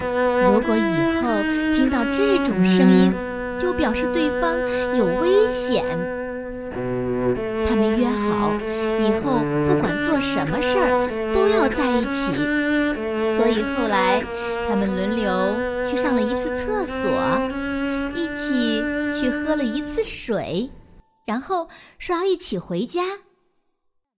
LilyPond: \new Staff \with { instrumentName = "cello" } { \time 4/4 \tempo 4 = 96 b4 e'4 dis'4 cis'4 | fis4 b2.~ | b2~ b8. b,4 a16~ | a8. gis4 a4 d4 d'16~ |
d'16 cis'8 b4 a4 b8 cis'8 d'16~ | d'8. a4 cis'8 b8 ais4 b16~ | b2. c'4 | cis'4 d'2. | }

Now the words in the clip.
如果以后听到这种声音，就表示对方有危险。他们约好，以后不管做什么事儿都要在一起。所以后来，他们轮流去上了一次厕所，一起去喝了一次水，然后说要一起回家。